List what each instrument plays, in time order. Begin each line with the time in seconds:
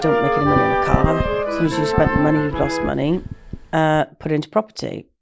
0.00 bassoon A#3, clarinet A#4, oboe D5, flute F5
0.22 clarinet G#4
0.43 bassoon B3, clarinet G4, flute G5
0.84 bassoon C4, flute D#5
1.04 oboe C5
1.24 bassoon G#3, clarinet G#4, flute D5
1.46 clarinet E4, oboe B4
1.70 bassoon A3, oboe A4, flute C5
1.88 clarinet B3
2.10 bassoon A2, clarinet C4
2.32 clarinet D4
2.48 bassoon E3, clarinet E4, oboe G#4, flute B4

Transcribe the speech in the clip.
don't make any money on a car. As soon as you spent the money, you've lost money. Uh, put it into property.